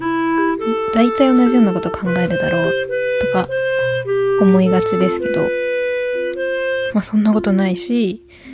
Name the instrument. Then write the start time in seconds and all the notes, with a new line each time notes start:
clarinet
0.00 E4
0.57 A4
2.05 B4
2.29 C5
2.88 B4
3.48 C5
4.05 G4
4.62 A4
5.20 B4
6.35 C5